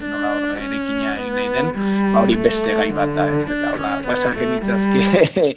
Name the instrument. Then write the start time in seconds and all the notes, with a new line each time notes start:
cello
0.00 D4
0.58 C#4
1.16 B3
1.74 G3
2.34 A3
2.90 D3
3.47 D4
3.77 C#4
4.03 B3
4.34 A3
4.61 G3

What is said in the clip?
Nola horre erekina egin nahi den, ba, hori beste gai bat da, ez? Eta, hola, pasa genitzazke